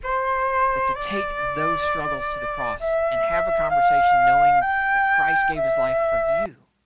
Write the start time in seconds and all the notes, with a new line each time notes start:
0.03 C5
0.94 D5
2.79 E5
3.69 F5
4.61 G5
5.55 E5